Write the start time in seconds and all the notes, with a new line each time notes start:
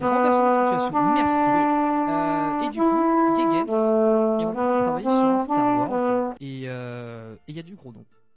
0.00 B3
0.90 D4
2.74 E4
3.65 A3
4.54 B3
5.02 C4
5.46 D4
5.88 B3